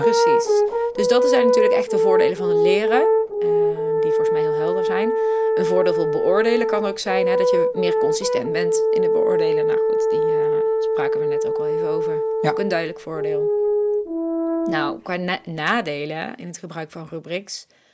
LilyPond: \new Staff \with { instrumentName = "horn" } { \time 4/4 \tempo 4 = 128 ais'4 gis'8 ais'8 b'2 | a'4 gis'4 a'4 gis'4 | a'1~ | a'2. b'4~ |
b'8 a'4 b'8 a'2~ | a'1~ | a'1 | gis'2 e'2 | }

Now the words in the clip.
Precies. Dus dat zijn natuurlijk echt de voordelen van het leren, eh, die volgens mij heel helder zijn. Een voordeel voor beoordelen kan ook zijn hè, dat je meer consistent bent in het beoordelen. Nou goed, die eh, spraken we net ook al even over. Ja. Ook een duidelijk voordeel. Nou, qua na- nadelen in het gebruik van rubrics